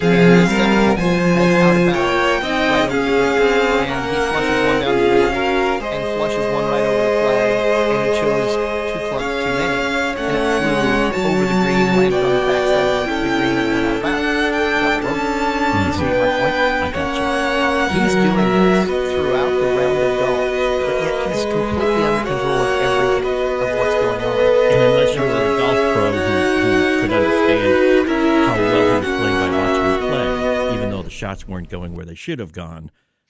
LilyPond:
<<
  \new Staff \with { instrumentName = "violin" } { \time 4/4 \tempo 4 = 62 f''4 gis''4 g''4 f''4 | fis''4 f''4 dis''2~ | dis''4. f''4 fis''4 a''8~ | a''8 g''2 fis''8 g''8 a''8~ |
a''8 g''4 fis''4. e''8 dis''8~ | dis''2~ dis''8 e''8 fis''4 | dis''4 b'4 e''4 fis''4 | b'4 e''4 fis''8 e''8 dis''4 | }
  \new Staff \with { instrumentName = "violin" } { \time 4/4 gis'8 ais'8 c''4 cis''8 dis''8 gis'4 | ais'4 gis'8 ais'8 c''2~ | c''4. cis''2~ cis''8~ | cis''8 d''4 a'2~ a'8~ |
a'8 b'4 cis''4 ais'4 b'8~ | b'2. cis''4 | b'4 dis''4 cis''2 | b'4 ais'8 gis'8 fis'2 | }
  \new Staff \with { instrumentName = "viola" } { \time 4/4 c'4 f'4. dis'8 cis'4~ | cis'8 dis'8 f'8 fis'8 gis'2~ | gis'2~ gis'8 cis'4 fis'8~ | fis'4. e'4 d'4.~ |
d'4. cis'4 fis'4.~ | fis'2 gis'4 fis'4~ | fis'8 gis'8 a'4 gis'4 fis'4 | gis'8 fis'8 e'8 dis'8 cis'4 b4 | }
  \new Staff \with { instrumentName = "cello" } { \time 4/4 f8 g8 f4 ais8 c'8 cis'8 c'8 | ais8 c'8 cis'4 gis2~ | gis4. cis'4 a8 gis8 fis8~ | fis8 b4 cis'4 d'4 cis'8~ |
cis'8 b4 ais4 fis4 b8~ | b4. ais8 gis4 ais4 | b2 cis'4 dis'4 | e'8 dis'8 cis'8 b8 ais4 b4 | }
>>